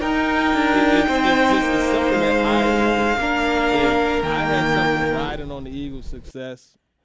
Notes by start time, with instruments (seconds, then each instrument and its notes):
0.00 cello D#4, viola D#4, violin A#4 G5
0.54 cello D4
1.07 cello C4, violin C5
1.60 cello A#3
2.11 cello G#3, violin F5
3.16 cello A#3, viola D4, violin A#4
4.22 cello D#3, viola A#3, violin G5